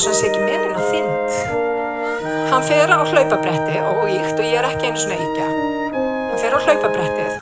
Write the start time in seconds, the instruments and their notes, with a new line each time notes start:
0.00 tuba G3, trombone D#4, horn A#4, trumpet D#5
0.74 tuba G#3, horn C5, trumpet F5
1.46 tuba A#3, trombone D4, horn A#4
2.20 tuba D#3, trombone D#4, trumpet G5
5.17 tuba D#4, trumpet A#5
5.55 tuba D4
5.92 tuba C4, horn C5, trumpet G#5
6.28 tuba A#3
6.65 tuba G#3